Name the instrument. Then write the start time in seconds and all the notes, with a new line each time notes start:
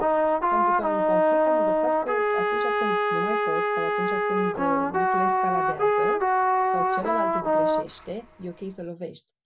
trombone
0.00 D#4
0.42 F4
0.82 D#4
2.07 G#4
4.57 C#4
4.94 F#4
5.79 G#4
6.20 F#4
7.04 E4
7.44 D#4